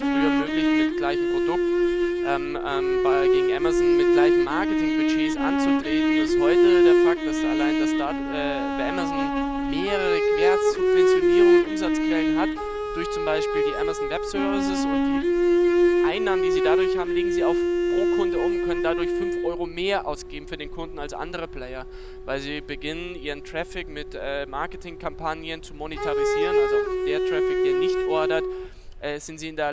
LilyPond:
\new Staff \with { instrumentName = "viola" } { \time 4/4 \tempo 4 = 67 cis'8 dis'8 f'2 fis'4 | f'4 dis'4 cis'8 dis'8 f'4 | dis'4 cis'2 gis'4 | fis'8 f'8 dis'4 gis'2 |
cis'4 f'4 fis'4 f'4~ | f'2 fis'2~ | fis'1~ | fis'4 gis'4 fis'2 | }